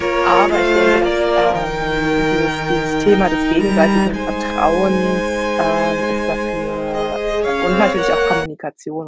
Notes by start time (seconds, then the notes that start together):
0.00 A#3 F4 A#4 C#5
0.51 A3 C5 F5
1.01 A#3 A#4 D5
1.54 D#3 D#4 G5
3.10 D#4
3.58 G3 A#5
4.12 G#3 C5 G#5
6.93 G#4 D#5
7.42 C#4 C#5 F5
7.70 C4
7.93 A#3 A#4 F#5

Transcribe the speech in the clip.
Aber ich denke, dass ähm, dieses, dieses Thema des gegenseitigen Vertrauens ähm, ist dafür und natürlich auch Kommunikation.